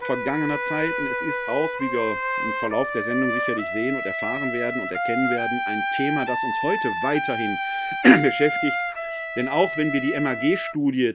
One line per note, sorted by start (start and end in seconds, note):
0.00 1.79 B4
1.79 2.69 C5
2.69 3.58 D5
3.58 4.92 E5
4.94 5.37 F5
5.37 6.26 G5
6.26 7.14 A5
7.14 8.04 G5
8.04 8.93 F5
8.95 10.74 E5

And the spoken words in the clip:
vergangener Zeiten, es ist auch, wie wir im Verlauf der Sendung sicherlich sehen und erfahren werden und erkennen werden, ein Thema, das uns heute weiterhin beschäftigt. Denn auch wenn wir die MAG-Studie